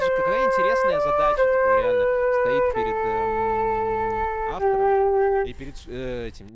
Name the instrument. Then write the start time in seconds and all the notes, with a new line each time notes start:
flute
0.00 C5
0.90 D5
1.37 C5
1.81 B4
2.74 A4
4.58 G4